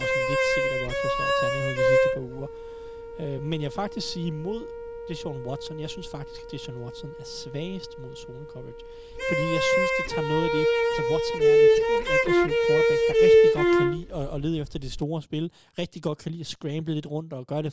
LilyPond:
\new Staff \with { instrumentName = "violin" } { \time 4/4 \tempo 4 = 137 c''2 cis''2 | c''4 ais'2.~ | ais'1~ | ais'1~ |
ais'1~ | ais'4 c''2 ais'4~ | ais'2 a'4 ais'8 c''8 | f'8 ais'4. a'4 f'4 | }